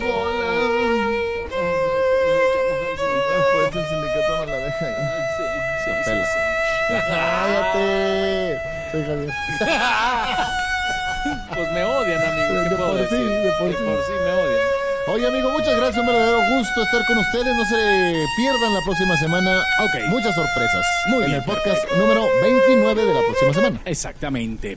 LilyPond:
\new Staff \with { instrumentName = "violin" } { \time 4/4 \tempo 4 = 81 ais'2 c''2 | cis''4 dis''4 e''2~ | e''1~ | e''8 gis''4 fis''2 e''8~ |
e''4. dis''4 cis''4.~ | cis''8 dis''4 f''4 fis''4 gis''8~ | gis''8 ais''4 gis''8 fis''4 f''4~ | f''4 dis''8 cis''8 c''4 ais'8 c''16 cis''16 | }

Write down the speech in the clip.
bola. Después nos echamos al sindicato. Después el sindicato no la deja ahí. Sí, sí, La sí, pela. sí. Cállate. Soy Javier. Pues me odian, amigo. De- ¿Qué de puedo por sí, decir? de por sí. me odian. Oye, amigo, muchas gracias. Un verdadero gusto estar con ustedes. No se pierdan la próxima semana. Ok. Muchas sorpresas. Muy en bien, el podcast perfecto. número 29 de la próxima semana. Exactamente.